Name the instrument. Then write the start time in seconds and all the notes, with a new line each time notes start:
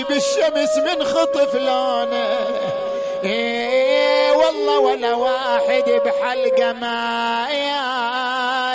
horn
0.00 C#5
0.47 D#5
0.92 C#5
3.64 C5
4.53 G#4
5.00 A#4
5.18 C5
5.42 C#5
6.32 C5